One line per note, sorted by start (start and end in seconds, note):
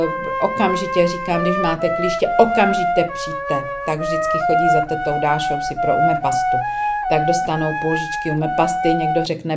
0.01 1.31 C5
1.31 1.75 D5
1.77 2.21 E5
2.23 3.07 F5
3.07 3.96 C#5
3.97 4.40 D#5
4.40 4.84 F5
4.85 5.74 F#5
5.75 6.19 F5
6.19 6.60 F#5
6.60 7.03 G#5
7.03 7.47 F#5
7.49 8.38 G#5
8.39 9.26 F#5